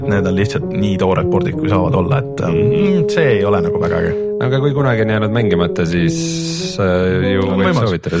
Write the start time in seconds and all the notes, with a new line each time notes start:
0.00 C#3
0.60 F#3
1.21 F3
1.53 D#3
1.84 C#3
2.46 G#3
4.77 C#4
5.37 G#3
5.65 F#3
5.97 E3
6.57 F#3
7.21 B3